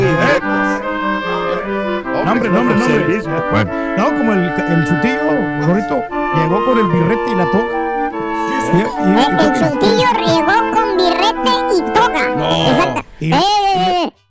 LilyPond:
<<
  \new Staff \with { instrumentName = "flute" } { \time 4/4 \tempo 4 = 148 c''4 b'4 c''4 d''4~ | d''4 c''2. | d''4 e''4 fis''2~ | fis''2 f''4 a''4 |
c'''4 ais''8 a''4. g''4 | a''2 fis''2 | gis''4 a''2 e''4 | g''4 fis''2 e''4 | }
  \new Staff \with { instrumentName = "oboe" } { \time 4/4 gis'4 g'4 c''2 | b'4 g'4 a'2 | g'4 a'2.~ | a'2. d''4 |
dis''4 d''2. | cis''2 a'2 | b'4 c''8 d''8 c''8 b'8 a'4 | b'4 c''4 b'8 a'8 gis'4 | }
  \new Staff \with { instrumentName = "clarinet" } { \time 4/4 f'8 dis'8 d'4 dis'4 gis'4 | g'8 f'8 e'4 f'2 | e'8 d'8 e'4 d'2~ | d'2. f'4~ |
f'2. e'8 d'8 | e'2 d'2~ | d'4 e'2.~ | e'2 dis'4 b4 | }
  \new Staff \with { instrumentName = "bassoon" } { \time 4/4 f4 g4 gis8 g8 f4 | g4 c4 f8 g8 a4 | b4 cis'4 d'2 | d2. d'8 c'8 |
ais8 a8 ais2. | a2 d'4 c'4 | b4 a8 gis8 a8 b8 c'4 | b4 a4 b4 e4 | }
>>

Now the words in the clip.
idiotas. Nombre, nombre, no, nombre. Bueno. No, como el, el chuntillo, Rorrito, llegó con el birrete y la toga. Y- y- Eh, y el chuntillo llegó con birrete y toga. No. Exacto. Y- Eh, eh,